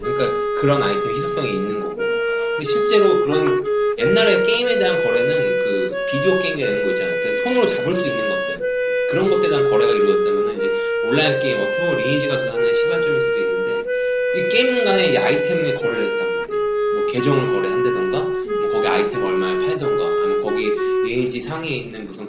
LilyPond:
\new Staff \with { instrumentName = "clarinet" } { \time 4/4 \tempo 4 = 91 gis'2. ais'4 | gis'4 fis'8 gis'8 ais'4 b'4~ | b'4 cis''4 b'2 | cis''4 b'4 gis'2 |
ais'4 c''2 ais'4~ | ais'4 b'2. | ais'4 gis'4 fis'2 | gis'4 fis'4 gis'4 fis'16 gis'16 fis'8 | }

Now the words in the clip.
그러니까 그런 아이템 희소성이 있는 거고. 근데 실제로 그런 옛날에 게임에 대한 거래는 그 비디오 게임에 되는 거 있잖아요. 그 손으로 잡을 수 있는 것들. 그런 것들에 대한 거래가 이루어졌다면 이제 온라인 게임 어떻게 보면 리니지가 그 하나의 시발점일 수도 있는데 이 게임 이 아이템의 거래를 했단 말이에요. 뭐 계정을 거래한다던가 뭐 거기 아이템 얼마에 팔던가 아니면 거기 리니지 상위에 있는 무슨